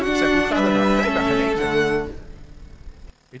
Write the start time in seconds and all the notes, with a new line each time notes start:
0.00 D4 F#4 F#5
0.06 D4
0.54 G3 B4 E5
1.04 A3 C#4 A4
1.55 D3 A3 F#5